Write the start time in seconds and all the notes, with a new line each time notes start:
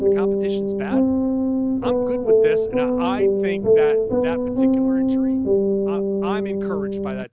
0.00 G3
0.90 C4
1.83 B3
2.25 A3
2.72 B3
3.18 G3
3.63 A3
4.10 B3
4.56 C4
5.45 G3